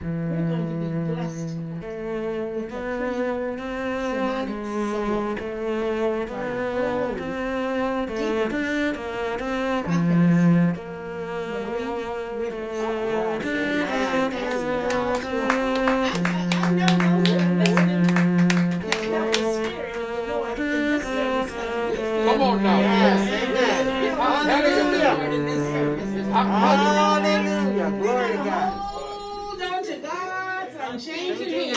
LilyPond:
\new Staff \with { instrumentName = "cello" } { \time 4/4 \tempo 4 = 67 e2 a4 b4 | c'4 gis4 a4 b4 | c'4 a8 d'8 ais8 c'8 f4 | ais2 a4 d'8 c'8 |
b4 c'4 f2~ | f4 a4 ais4 d'8 c'8 | ais8 a8 g4 c'4 d'4 | d4 g2. | }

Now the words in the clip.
we're going to be blessed with a pre-sermonic solo by our own deaconess, prophetess, Marie Rivers. Yes, And I amen. just ask you all to, I, I, I know those that are listening have felt the spirit of the Lord in this service because we feel Come on now. Yes, we amen. feel hot the Lord Hallelujah. in this service. It's hot Hallelujah. Glory to God. hold on to God's unchanging Changing hand.